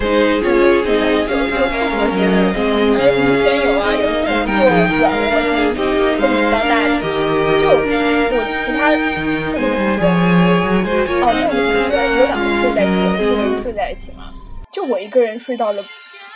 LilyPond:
<<
  \new Staff \with { instrumentName = "violin" } { \time 4/4 \tempo 4 = 141 c''4 cis''4 dis''4 f''4~ | f''4 dis''2 f''4~ | f''4 dis''4 f''8 g''4. | f''4. dis''4 f''4.~ |
f''8 dis''2 f''4 g''8~ | g''2~ g''8 gis''4.~ | gis''2~ gis''8 fis''8 f''4 | fis''4 f''4 dis''2 | }
  \new Staff \with { instrumentName = "violin" } { \time 4/4 gis'1 | ais'2 gis'2~ | gis'2 c''8 ais'8 gis'8 ais'8~ | ais'4 gis'8 g'4 c''4 ais'8~ |
ais'1~ | ais'2~ ais'8 c''4 cis''8~ | cis''4. c''8 cis''8 dis''8 gis'4 | ais'4 f'4 ais'4 gis'8 fis'8 | }
  \new Staff \with { instrumentName = "viola" } { \time 4/4 dis'4 f'4 dis'4 cis'4~ | cis'2 c'4 cis'4~ | cis'4 dis'2.~ | dis'8 d'4 dis'2 d'8~ |
d'8 g'2 d'4 dis'8~ | dis'2.~ dis'8 gis'8~ | gis'4. fis'8 f'8 dis'8 cis'4~ | cis'2. c'4 | }
  \new Staff \with { instrumentName = "cello" } { \time 4/4 gis4 cis'4 c'4 cis'8 c'8 | ais8 gis8 fis4 gis4 cis4 | cis'4 c'8 ais8 gis8 g8 f8 dis8 | gis8 ais4 c'8 ais8 gis4 ais8~ |
ais8 dis2 ais4 dis'8~ | dis'4. dis4 gis8 g8 f8~ | f4 fis8 gis8 ais8 c'8 cis'8 c'8 | ais4 gis4 fis4 gis4 | }
>>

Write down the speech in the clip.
那那那有有不和谐的人吗？哎，明显有啊！有一次我们坐软卧从昆明到大理嘛，就我其他四个同学，哦，六个同学有两个睡在一起，有四个人睡在一起嘛，就我一个人睡到了。